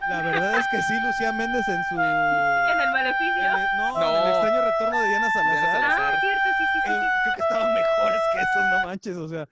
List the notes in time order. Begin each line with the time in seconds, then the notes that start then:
0.00 G5
1.96 F5
2.93 G5
3.93 E5
4.91 A5
5.88 G5
6.86 F#5
7.39 E5
8.36 F#5